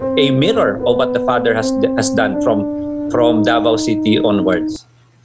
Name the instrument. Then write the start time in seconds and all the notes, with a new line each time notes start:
tuba
0.00 C4
0.80 B3
1.58 C4
2.33 D4
3.12 D#4